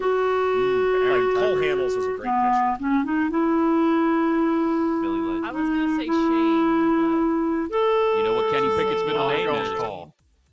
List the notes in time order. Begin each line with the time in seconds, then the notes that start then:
0.00 F#4
2.22 B3
2.79 C#4
3.04 D#4
3.30 E4
5.50 D#4
6.04 E4
7.69 A4